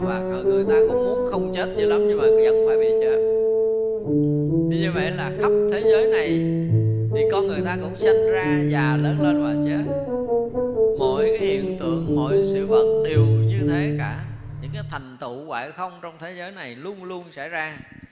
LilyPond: \new Staff \with { instrumentName = "tuba" } { \time 4/4 \tempo 4 = 137 fis4 g8 a8 b4 fis4 | gis4 a2.~ | a4~ a16 d4 e4 fis8.~ | fis16 gis4 a4 e4 a,8.~ |
a,16 a8 g8 fis4 a4 d8.~ | d4 d'4. cis'8 b8 ais8 | b8 a8 g8 a8 g8 fis8 e8 d8 | g4 a4 a,4 d4 | }